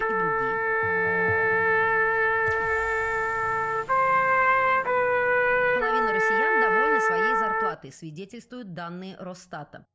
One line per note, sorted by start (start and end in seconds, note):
0.00 3.86 A4
3.88 4.85 C5
4.85 5.80 B4
5.80 7.74 A4